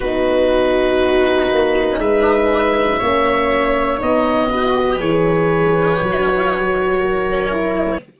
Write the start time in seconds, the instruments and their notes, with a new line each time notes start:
0.00 tuba B3, horn D#4, viola F#4, oboe B4
1.51 tuba A#3
1.98 tuba G#3, viola B4, oboe E5
2.98 tuba A#3, horn C#4, viola C#5
3.98 tuba B3, horn D#4, oboe D#5
4.49 horn F#4, viola B4
4.99 tuba E3, horn G#4, oboe C#5
6.01 tuba F#3, horn F#4
6.99 viola A#4
7.50 horn E4